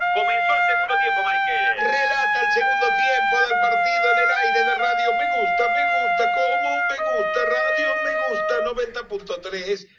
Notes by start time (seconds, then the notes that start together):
0.00 F5
0.88 G5
1.76 G#5
2.59 G5
3.49 F5
4.36 G5
4.79 F5
6.98 D#5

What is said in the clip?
Comenzó el segundo tiempo, Michael. Relata el segundo tiempo del partido en el aire de radio. Me gusta, me gusta, como me gusta, radio me gusta, 90.3.